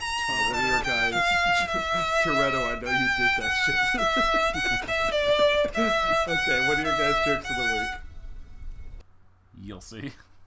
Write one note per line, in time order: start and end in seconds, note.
0.00 0.53 A#5
0.53 0.82 A5
0.83 1.11 G5
1.11 1.67 F5
1.67 2.81 E5
2.85 3.40 G5
3.40 3.97 F#5
3.97 4.53 E5
4.53 4.82 F#5
4.88 5.11 E5
5.11 5.68 D5
5.74 6.27 E5
6.27 6.84 F#5
6.84 7.41 E5
7.44 8.01 F#5